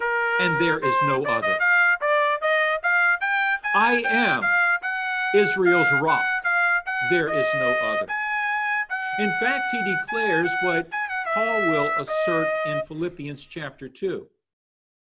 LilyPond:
\new Staff \with { instrumentName = "trumpet" } { \time 4/4 \tempo 4 = 149 ais'2 c''4 d''8 dis''8 | f''4 d''4 dis''4 f''4 | g''4 gis''4 g''4 f''4 | fis''2 f''4 fis''4 |
f''4 fis''4 dis''2 | gis''2 fis''2~ | fis''4 gis''4 fis''4 gis''8 fis''8 | e''2 dis''2 | }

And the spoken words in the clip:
and there is no other. I am Israel's rock. There is no other. In fact, he declares what Paul will assert in Philippians chapter 2